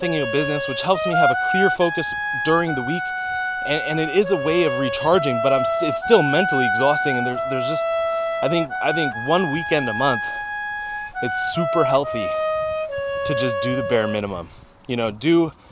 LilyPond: \new Staff \with { instrumentName = "clarinet" } { \time 4/4 \tempo 4 = 135 cis''2 dis''8 f''8 fis''4 | gis''2 fis''2~ | fis''4. cis''2 e''8~ | e''4. fis''2~ fis''8~ |
fis''8 e''2. fis''8~ | fis''8 gis''2.~ gis''8~ | gis''4 fis''4 e''4 dis''4~ | dis''4 cis''2. | }